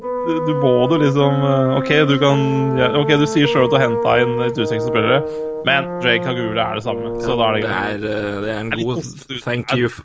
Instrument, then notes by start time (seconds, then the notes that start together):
bassoon
0.00 B3
1.17 C4
2.27 A3
3.41 A#3
4.54 D#3
5.66 F3
6.82 A#2